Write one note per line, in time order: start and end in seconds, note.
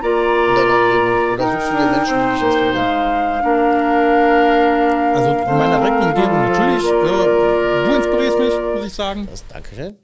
0.00 1.38 A#3
0.00 1.38 F4
0.00 1.39 D5
0.00 1.36 A#5
1.38 1.72 D#4
1.38 3.40 D#4
1.38 2.06 A#4
1.38 2.73 G5
1.72 2.06 D4
2.06 2.39 C4
2.06 3.42 C5
2.39 2.73 A#3
2.73 3.43 G#3
2.73 6.82 F5
3.40 5.46 A#3
3.40 5.45 D4
3.40 5.46 A#4
5.45 6.14 A3
5.45 6.12 C4
5.45 5.80 C5
5.80 6.14 A#4
6.12 6.45 G3
6.12 8.85 F4
6.12 6.82 A4
6.45 6.79 F3
6.81 8.85 A#3
6.81 8.90 A#4
6.81 8.89 D5